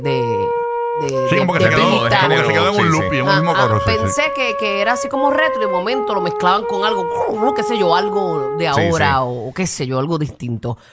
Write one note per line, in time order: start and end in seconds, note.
0.00 1.10 A#4
1.10 1.46 C5
1.47 2.19 C#5
2.19 2.92 G#4
2.92 5.12 C#5
5.12 5.84 C5
5.84 6.57 G#4
6.58 7.30 A#4
7.30 8.77 G#4